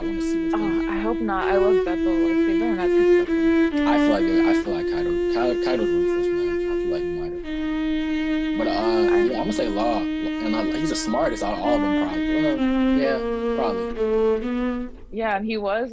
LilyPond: \new Staff \with { instrumentName = "viola" } { \time 4/4 \tempo 4 = 129 e'2. fis'4 | e'2 f'4 e'4 | d'4 e'4 f'2~ | f'1 |
dis'2. f'4 | dis'1~ | dis'4 d'4 dis'4 c'4 | ais2 a4 b4 | }